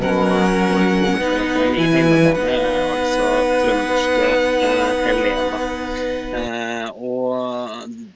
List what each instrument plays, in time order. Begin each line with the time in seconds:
0.00 cello F#3, viola C#4, violin A#4 F#5
1.17 cello B3, viola D#4, violin B4
1.75 cello E3, viola E4, violin G#5
2.34 cello B3, viola D#4, violin F#5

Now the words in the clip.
og, og hovedkarakteren i Heimebane er altså trønderske eh, Helena. Eh, og